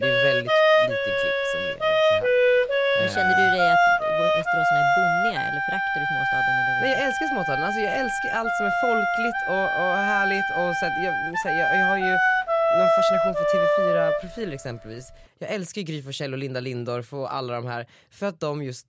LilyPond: \new Staff \with { instrumentName = "clarinet" } { \time 4/4 \tempo 4 = 135 cis''4 dis''4 cis''2 | dis''4 b'4 cis''4 fis''4 | f''4 dis''4 f''2 | g''1~ |
g''2. f''4~ | f''4 g''2.~ | g''4. a''16 g''4~ g''16 fis''4 | e''2 d''2 | }